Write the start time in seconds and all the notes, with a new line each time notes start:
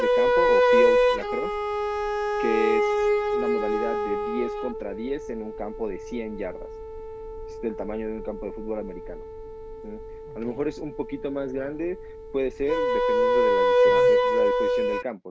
0.00 B4
1.21 G#4
4.71 A4
12.67 B4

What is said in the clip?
de campo o field lacrosse, que es una modalidad de 10 contra 10 en un campo de 100 yardas. Es del tamaño de un campo de fútbol americano. A lo mejor es un poquito más grande, puede ser dependiendo de la, disposición del campo,